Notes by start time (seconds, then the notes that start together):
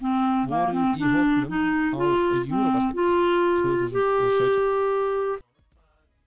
0.00 C4
0.48 A#3
0.72 C4
0.97 D4
1.47 D#4
1.96 F4
2.47 C4
2.93 F4
3.91 G4